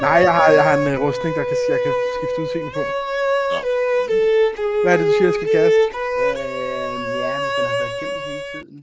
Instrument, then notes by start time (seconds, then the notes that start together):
violin
0.00 C#5
0.94 B4
2.73 C#5
3.63 B4
4.08 A4
4.56 G#4
5.45 A4
5.93 B4
6.35 C#5